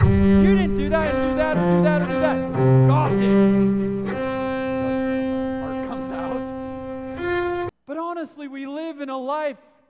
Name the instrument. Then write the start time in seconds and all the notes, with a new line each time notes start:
double bass
0.01 G3
1.05 C4
1.54 F3
2.05 C4
2.55 C3
3.08 G3
4.11 C4
7.17 F4